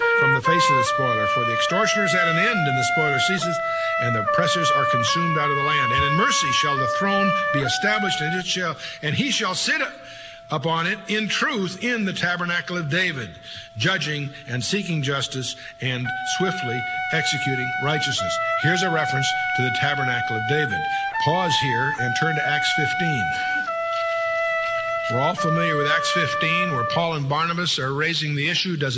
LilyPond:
\new Staff \with { instrumentName = "trumpet" } { \time 4/4 \tempo 4 = 71 ais'8 c''8 d''4 e''4 f''4 | e''4 d''4 cis''2 | d''4 fis''4 e''2~ | e''1~ |
e''2. fis''4~ | fis''4. e''8 fis''2~ | fis''8 g''8 a''4 fis''2 | e''2 d''2 | }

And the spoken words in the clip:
from the face of the spoiler. For the extortioner is at an end, and the spoiler ceaseth, and the oppressors are consumed out of the land. And in mercy shall the throne be established, and it shall, and he shall sit upon it in truth in the tabernacle of David, judging and seeking justice and swiftly executing righteousness. Here's a reference to the tabernacle of David. Pause here and turn to Acts 15. We're all familiar with Acts 15, where Paul and Barnabas are raising the issue Does